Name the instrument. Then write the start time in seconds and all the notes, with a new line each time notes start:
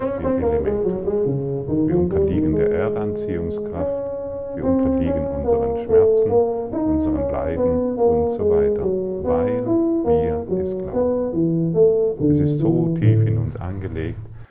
tuba
0.00 C#4
0.24 C4
0.41 A#3
0.65 G#3
0.84 F#3
1.05 G#3
1.25 C#3
1.68 D#3
1.88 F3
2.10 G3
2.32 D#3
2.51 G#3
3.76 C#4
4.62 C4
5.05 C#4
5.44 A#3
5.88 A3
6.29 A#3
6.72 D#4
7.14 C#4
7.56 B3
7.97 A#3
8.38 G#3
8.82 F#3
9.24 B3
9.66 E4
10.04 A#3
10.49 F#3
10.93 B3
11.32 E3
11.73 A3
12.20 D3
12.59 E3
13.01 A2